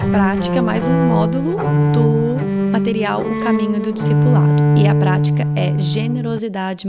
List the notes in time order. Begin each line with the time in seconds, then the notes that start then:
0.00 G3
0.38 F3
0.80 E3
1.62 D3
2.39 G3
3.23 A3
4.00 D3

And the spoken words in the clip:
prática, mais um módulo do material O Caminho do Discipulado. E a prática é generosidade